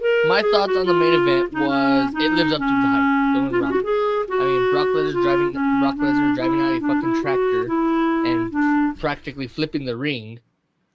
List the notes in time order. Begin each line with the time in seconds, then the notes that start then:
0.00 A#4
0.40 G#4
0.65 F#4
0.84 F4
1.52 D#4
1.67 C#4
2.12 D#4
2.57 C#4
3.50 F4
3.61 C#4
3.70 F#4
3.83 G#4
4.28 F#4
5.11 F4
5.51 C#4
5.95 D4
6.38 E4
6.80 D4
7.01 E4
7.22 F#4
7.66 E4
8.50 D4